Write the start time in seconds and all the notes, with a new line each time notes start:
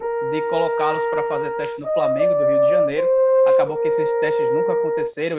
0.00 A#4
1.83 D#5
2.18 D5
2.95 C5
3.67 A#4